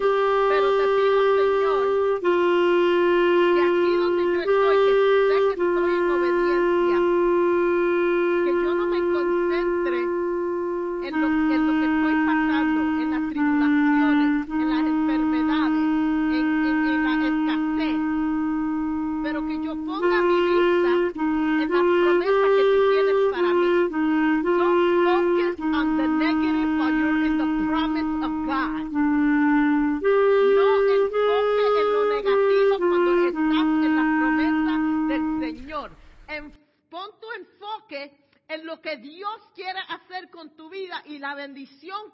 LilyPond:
\new Staff \with { instrumentName = "clarinet" } { \time 4/4 \tempo 4 = 54 g'2 f'2 | g'4 f'2.~ | f'2 dis'2 | d'4 dis'2.~ |
dis'2 f'4 dis'8 f'8 | g'4 f'8 dis'8 f'4 dis'4~ | dis'2 d'4 g'4 | gis'4 g'8 f'8 dis'2 | }